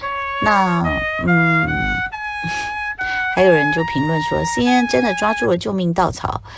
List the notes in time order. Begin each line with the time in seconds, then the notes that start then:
0.01 C#5
0.83 D#5
1.26 F5
1.67 F#5
2.11 G#5
2.97 F#5
3.36 G#5
3.78 A#5
4.64 G#5